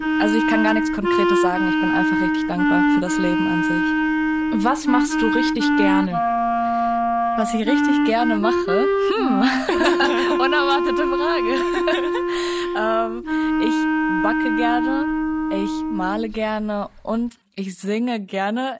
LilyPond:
\new Staff \with { instrumentName = "clarinet" } { \time 4/4 \tempo 4 = 118 dis'2 f'4 dis'4~ | dis'4 d'4 dis'2~ | dis'4. d'8 dis'4 d'4 | ais2. d'4 |
dis'8 f'8 g'4 c'4 f'4~ | f'1~ | f'2 dis'2~ | dis'1 | }